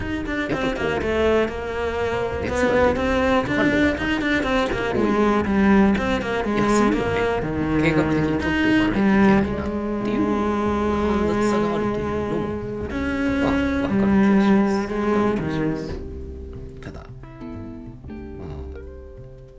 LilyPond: \new Staff \with { instrumentName = "cello" } { \time 4/4 \tempo 4 = 121 dis'8 d'8 c'8 ais8 a4 ais4~ | ais4 b4 c'4 d'4 | dis'8 d'8 c'8 ais8 gis4 g4 | c'8 ais8 gis4 ais4 dis4~ |
dis4 dis'4 g4 gis4~ | gis1~ | gis2 cis'2 | g2 gis4 dis4 | }